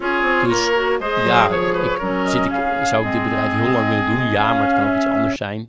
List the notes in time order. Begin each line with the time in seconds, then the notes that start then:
0.00 C#4 F4 G#4 C#5
0.22 C4
0.48 A#3 A#4
0.75 F#4
0.99 G#3 G#4 C5 D#5
1.24 F#3
1.48 F3 C#5
1.73 B4
1.98 F#3 C#4 A#4
2.24 D#5
2.49 C#3 G#4 F5
3.01 G#3 C4 D#5
4.38 C#4 F5
4.84 E5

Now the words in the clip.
Dus ja, ik, zit ik, zou ik dit bedrijf heel lang willen doen? Ja, maar het kan ook iets anders zijn.